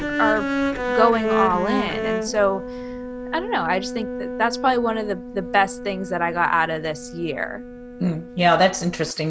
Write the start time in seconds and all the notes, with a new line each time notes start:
0.00 D4
0.37 C#4
0.76 B3
1.13 A3
1.51 G#3
1.91 A3
2.26 B3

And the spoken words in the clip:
are going all in. And so i don't know i just think that that's probably one of the the best things that i got out of this year. Mm, yeah that's interesting.